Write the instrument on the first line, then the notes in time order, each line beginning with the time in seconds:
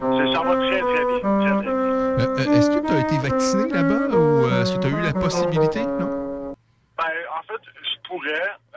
bassoon
0.00 C3
0.41 C4
0.79 B3
1.22 G3
1.64 C4
2.45 D4
2.83 D#4
3.27 C4
3.69 C#4
4.10 A#3
4.48 F#3
4.90 G#3
5.14 F#3
5.32 F3
5.53 D#3
5.73 C#3